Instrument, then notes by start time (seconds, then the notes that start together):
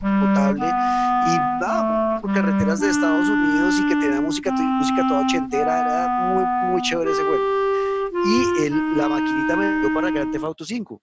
clarinet
0.02 G3
0.57 B3
1.64 A3
2.22 G3
2.77 D4
4.43 C4
5.48 B3
7.02 G4
8.11 F4
8.68 D#4